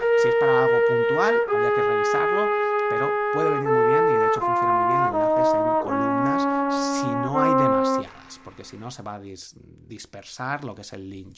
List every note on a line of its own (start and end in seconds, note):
0.00 1.46 A#4
1.47 3.65 G#4
3.65 4.38 A4
4.40 5.11 F4
5.11 5.84 D#4
5.87 7.31 C#4
7.31 8.05 C4